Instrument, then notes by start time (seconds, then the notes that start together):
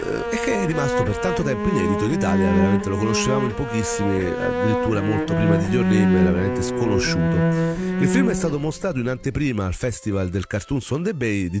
cello
0.00 A#3
0.71 B3
1.07 A#3
1.41 G#3
2.09 G3
2.80 G#3
3.50 A#3
4.22 B3
4.93 D#3
5.27 E3
5.67 F#3
6.35 B2
7.04 E3
7.76 F#3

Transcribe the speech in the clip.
e che è rimasto per tanto tempo inedito in Italia, veramente lo conoscevamo in pochissimi, addirittura molto prima di Your Name era veramente sconosciuto. Il film è stato mostrato in anteprima al Festival del Cartoons on the Bay di